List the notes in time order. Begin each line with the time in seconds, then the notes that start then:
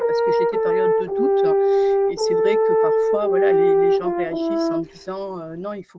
0.00 A#4
0.52 A4
1.07 G4
2.17 A4
3.22 G4
4.02 F4
4.31 E4